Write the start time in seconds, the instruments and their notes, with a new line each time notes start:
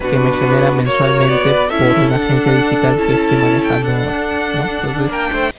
0.00 cello B2, viola D4, violin F#4 B4
0.44 cello B3
0.85 cello A#3, viola F#4, violin C#5
1.28 cello B3, violin D5
1.48 violin B4
1.68 cello C#4, viola E4, violin A4 E5
2.09 viola D4, violin F#5
2.16 cello D4
2.97 cello C#4, viola E4, violin A5
3.63 violin G5
3.81 cello D4, viola D4, violin F#5
5.08 cello A#3, violin A#4 G5
5.32 cello A3, violin C5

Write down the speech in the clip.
me genera mensualmente por una agencia digital que estoy manejando ahora. Entonces,